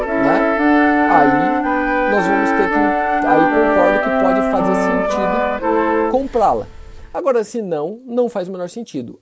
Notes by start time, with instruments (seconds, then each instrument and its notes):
0.00 bassoon C#4, oboe A4, flute E5
0.06 clarinet E4
0.57 bassoon D4, clarinet D4, flute F#5
1.10 bassoon C4
1.62 bassoon B3, oboe B4, flute G5
2.15 bassoon C#4, clarinet E4, oboe A4
2.68 clarinet D4, bassoon D4, flute F#5
3.23 bassoon B3, oboe G4, flute G5
3.49 bassoon A3, flute D5
3.75 bassoon B3
4.00 clarinet C4, bassoon C4, flute E5
4.55 bassoon F#3, oboe A4, flute D5
5.07 bassoon G#3, clarinet B3, oboe B4
5.59 bassoon A3, clarinet E4, oboe A4, flute C5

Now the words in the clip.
né? Aí nós vamos ter que. Aí concordo que pode fazer sentido comprá-la. Agora, se não, não faz o menor sentido.